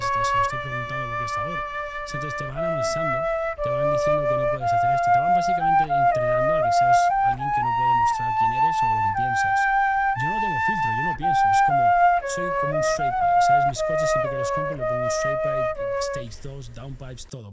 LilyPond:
\new Staff \with { instrumentName = "flute" } { \time 4/4 \tempo 4 = 118 cis''4 d''2.~ | d''4 e''2 d''4~ | d''4 f''2 g''8 f''8 | dis''4 f''4 g''8 gis''8 ais''4 |
a''2 g''2 | a''2 g''4 f''4 | cis''4 dis''8 f''16 fis''16 f''4 dis''4 | cis''4 dis''2 cis''4 | }